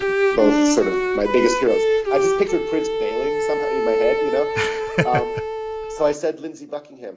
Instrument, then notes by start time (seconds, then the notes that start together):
violin
0.00 G4
0.38 D4
0.80 F#4
1.24 B4
1.67 A4
2.05 G4
2.47 A4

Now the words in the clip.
both sort of my biggest heroes. I just pictured Prince bailing somehow in my head, you know. Um, so I said Lindsey Buckingham.